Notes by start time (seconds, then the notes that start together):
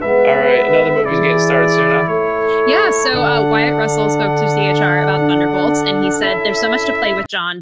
0.00 G#3 B3 B4 E5
1.01 E3 E4 G#4 D5
2.08 A3 A4 C#5
3.12 D3 D4 F#5
5.18 D4
6.20 C#4 E4 E5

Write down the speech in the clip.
All right, another movie's getting started soon, huh? Yeah. So uh, Wyatt Russell spoke to CHR about Thunderbolts, and he said, There's so much to play with John.